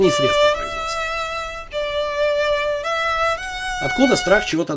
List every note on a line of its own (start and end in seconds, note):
0.02 0.54 D5
0.54 1.67 E5
1.71 2.83 D5
2.83 3.37 E5
3.37 4.50 F#5